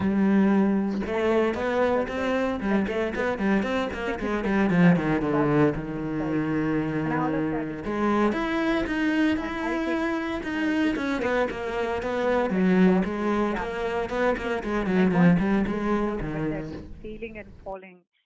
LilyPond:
\new Staff \with { instrumentName = "cello" } { \time 4/4 \tempo 4 = 115 g2 a4 b4 | c'4 g8 a8 b8 g8 c'8 ais8 | gis8 g8 f8 dis8 d4 dis4~ | dis2. gis4 |
e'4 dis'4 e'2 | dis'4 cis'8 b8 ais4 b4 | fis4 gis4 ais4 b8 ais8 | gis8 fis8 f8 g8 gis4 dis4 | }